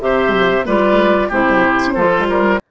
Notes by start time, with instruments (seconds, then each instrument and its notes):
0.00 bassoon C3, clarinet G4, oboe C5, flute E5
0.65 bassoon G3, clarinet F4, oboe B4, flute D5
1.28 bassoon C3, clarinet E4, oboe G4, flute C5
1.94 bassoon F3, clarinet F4, oboe A4
2.28 bassoon G3, oboe A#4